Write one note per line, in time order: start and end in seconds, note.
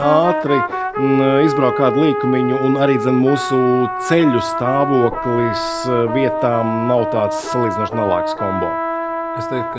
0.00 0.23 C#4
0.23 0.46 D#4
0.46 0.70 F4
0.71 0.94 F#4
0.94 3.25 G#4
3.25 4.18 F#4
4.19 4.64 E4
4.64 5.11 F#4
5.13 6.05 E4
6.05 6.51 D#4
6.51 6.97 E4
6.97 7.43 D#4
7.44 7.91 E4
7.91 8.38 D#4
8.38 9.77 E4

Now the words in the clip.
ātri mm, izbraukt kādu līkumiņu, arī dzen, mūsu ceļu stāvoklis uh, vietām nav tāds salīdzinoši nelāks kombo. Es teiktu,